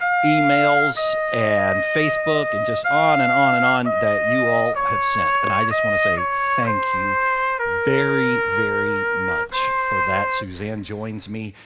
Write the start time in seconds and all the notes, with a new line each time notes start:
0.00 F5
0.96 D#5
2.84 F5
3.84 D#5
4.75 C#5
5.70 D#5
6.17 C#5
6.66 C5
7.59 A#4
9.52 C5